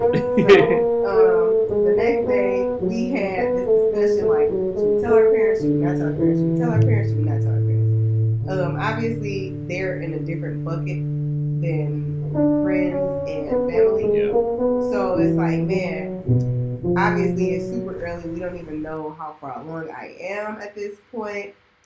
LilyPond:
\new Staff \with { instrumentName = "tuba" } { \time 4/4 \tempo 4 = 107 b4 ais4 a4 gis8 ais8 | b4 fis4 b8 a8 gis8 a8 | fis8 gis8 a4 d4 e4 | a,2. d4~ |
d1~ | d2 d'4 cis'4 | b8 a8 gis8 ais8 b4 e4 | fis4 b,4 f4 fis4 | }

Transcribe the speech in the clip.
So um, the next day we had this discussion like, should we tell our parents? Should we not tell our parents? Should we tell our parents? Should we not tell our parents? Um, obviously, they're in a different bucket than friends and family. yeah. So it's like, man, obviously it's super early. We don't even know how far along I am at this point.